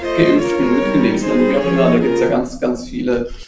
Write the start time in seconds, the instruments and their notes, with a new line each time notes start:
0.00 cello A3, viola F4, violin C5 D#5
0.37 cello A#3, violin A#4 C#5
0.62 cello G#3
0.79 cello G3, viola D#4
1.20 cello G#3, violin G#4 C5
1.39 cello G3
1.59 cello F3, viola C#4, violin C#5
1.81 viola D#4
2.00 cello C#3, viola F4, violin A#4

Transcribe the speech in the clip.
Geimpften, mit Genesenen, wie auch immer. Da gibt es ja ganz, ganz viele